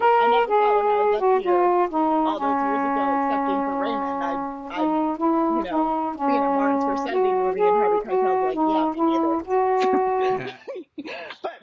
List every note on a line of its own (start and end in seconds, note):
0.00 0.46 A#4
0.46 1.17 G#4
1.17 1.41 F#4
1.41 1.88 F4
1.89 2.35 D#4
2.35 4.71 C#4
4.73 5.17 D#4
5.17 5.64 E4
5.68 6.15 D#4
6.15 7.09 C#4
7.09 7.55 F#4
7.55 8.02 G#4
8.05 8.52 F#4
8.52 8.94 D#4
8.94 9.42 E4
9.44 10.39 F#4